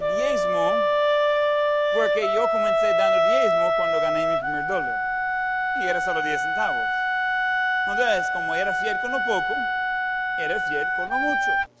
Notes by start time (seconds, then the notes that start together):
0.00 D5
2.20 E5
4.41 F#5
11.09 G5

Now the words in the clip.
diezmo, porque yo comencé dando diezmo cuando gané mi primer dólar. Y era solo 10 centavos. Entonces, como era fiel con lo poco, era fiel con lo mucho.